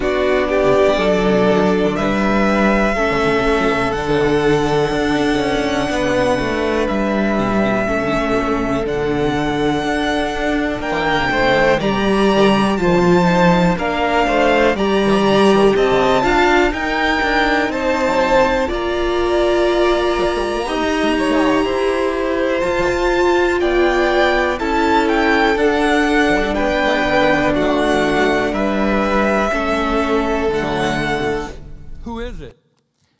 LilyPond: <<
  \new Staff \with { instrumentName = "violin" } { \time 4/4 \tempo 4 = 61 d''2 e''2 | fis''2. e''4~ | e''4 fis''2 g''4 | ais''4 a''4 f''4 ais''4 |
a''4 g''4 a''4 ais''4~ | ais''2. a''4 | g''4 a''8 g''8 fis''4 g''4 | fis''4 e''2 fis''4 | }
  \new Staff \with { instrumentName = "violin" } { \time 4/4 fis'8 g'8 a'4 b'4 a'4~ | a'2 b'2 | a'2. ais'8 c''8 | d''4 c''4 ais'8 c''8 d''4 |
dis''8 f''8 ais'4 c''4 d''4~ | d''4 dis''8 cis''8 c''2 | d''4 a'2 b'4 | fis'4 b'4 a'2 | }
  \new Staff \with { instrumentName = "viola" } { \time 4/4 d'2. cis'4 | d'1 | cis'4 d'2. | g'4 f'8 dis'8 d'4 g'4~ |
g'8 f'8 dis'2 f'4~ | f'4 g'2 f'4~ | f'4 e'4 d'2~ | d'2 cis'4 a4 | }
  \new Staff \with { instrumentName = "cello" } { \time 4/4 b4 fis4 g4 a4 | d4 d'8 cis'8 b8 a8 g4 | a4 d4 d'4 ais8 a8 | g4 f4 ais8 a8 g4 |
c'8 d'8 dis'8 d'8 c'4 ais4~ | ais4 dis'4 e'4 f'4 | b4 cis'4 d'4 b4 | a4 g4 a4 d4 | }
>>